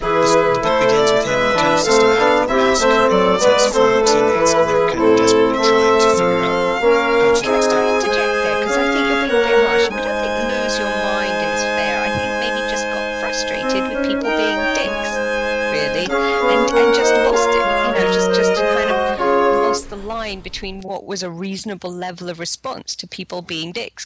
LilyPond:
<<
  \new Staff \with { instrumentName = "violin" } { \time 4/4 \tempo 4 = 97 b'4 c''8 d''8 e''4 f''4 | e''4 d''4 c''8 b'4. | a'4 e''4 f''2 | gis''2 f''4 fis''4 |
gis''1~ | gis''2. g''4 | gis''2 f''4 fis''4 | f''4 dis''2 cis''4 | }
  \new Staff \with { instrumentName = "clarinet" } { \time 4/4 gis'4 a'4 b'4 a'4 | g'8 c''8 a'8 b'8 a'4. gis'8 | e'4 a'2 ais'4 | gis'4 c''4 cis''2 |
c''1~ | c''2. ais'8 cis''8~ | cis''8 c''4. gis'4 ais'8 c''8 | cis''4. c''16 ais'16 c''4 gis'4 | }
  \new Staff \with { instrumentName = "trombone" } { \time 4/4 e'2~ e'8 d'8 c'8 d'8 | e'8 c'4 b8 c'8 d'8 e'4 | c'2. cis'4 | dis'4 gis'2 ais'4 |
dis'1~ | dis'1~ | dis'2 cis'4. dis'8 | f'4 ais'4 gis'8 fis'8 f'4 | }
  \new Staff \with { instrumentName = "bassoon" } { \time 4/4 e4 a4 gis8 e8 a8 b8 | c'8 a8 fis8 gis8 a4 e4 | a,4 a4 f4 ais4 | c'4 gis4 cis'4 ais4 |
gis1~ | gis2 c'8 cis'8 dis'4 | gis2 cis'8 b8 ais4~ | ais8 gis8 fis4 gis4 cis4 | }
>>